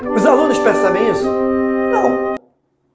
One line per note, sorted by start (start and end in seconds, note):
0.00 1.18 B3
0.00 1.21 D4
0.00 2.37 G4
0.00 1.22 D5
1.21 2.37 C4
1.21 2.37 D#5